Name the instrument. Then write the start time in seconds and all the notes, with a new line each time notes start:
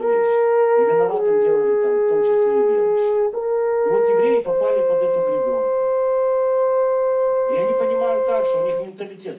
horn
0.00 A#4
1.10 G#4
3.33 A#4
4.44 C5